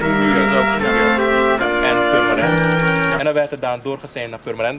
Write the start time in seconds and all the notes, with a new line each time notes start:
0.00 G3 A#3 A#4 E5
0.79 A3 C4 A4 F5
1.18 G4 E5
1.59 A#3 D4 F4 D5
2.36 E3 A#4 G5
2.80 C#4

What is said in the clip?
noemen jullie Juist, het ook? Ja. Juist. Ja. En Purmerend. Ja. En dan werd het dan doorgezeind naar Purmerend.